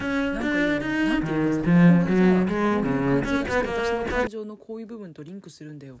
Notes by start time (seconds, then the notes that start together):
0.00 C#4
0.41 D4
0.81 D#4
1.22 D#3
1.65 F3
2.06 F#3
2.47 G#3
2.83 C#3
3.24 C#4
3.48 B3
3.64 A#3
4.11 B3